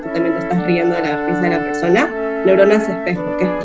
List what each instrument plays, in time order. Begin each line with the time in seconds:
0.00 bassoon C#4, clarinet E4, oboe A4, flute E5
0.54 clarinet D4, bassoon D4, flute F#5
1.08 bassoon D3
2.09 bassoon A3, clarinet C#4, flute E5
3.11 bassoon B3, clarinet D4, flute D5
3.40 oboe G#4